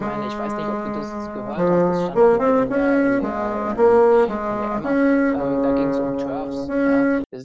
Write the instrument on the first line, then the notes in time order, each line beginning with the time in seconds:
bassoon
0.00 G#3
1.56 F3
2.14 A#3
2.38 C4
2.69 C#4
3.21 G#3
3.76 A#3
4.27 G#3
4.83 C#4
5.36 C#3
6.67 C#4